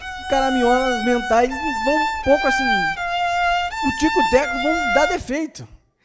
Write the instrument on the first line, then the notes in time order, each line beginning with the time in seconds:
violin
0.00 F#5
1.50 A5
2.23 G5
2.96 F5
3.70 A5
4.42 F5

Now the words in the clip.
caraminholas mentais vão um pouco assim, o tico-teco vão dar defeito.